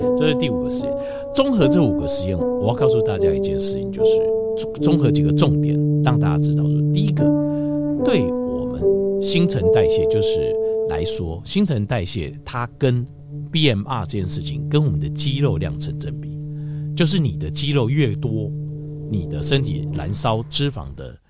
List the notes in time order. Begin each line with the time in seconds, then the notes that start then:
0.00 B3
0.79 C#4
1.61 D4
1.99 C#4
2.37 B3
2.78 A3
3.17 G3
3.97 A3
4.77 D3
7.18 D4
7.99 B3
8.80 G3
9.60 A3
11.19 D3